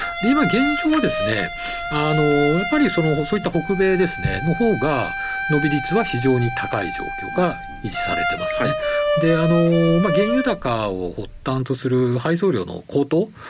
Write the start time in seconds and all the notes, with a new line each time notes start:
0.00 F5
0.89 D#5
1.34 F5
3.51 G5
7.93 F5
8.37 D#5
8.81 D5
9.24 D#5
9.71 D5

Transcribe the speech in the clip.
で、今現状はですね、あの、やっぱりその、そういった北米ですね、の方が、伸び率は非常に高い状況が維持されてますね。はいで、あの、まあ、原油高を発端とする配送量の高騰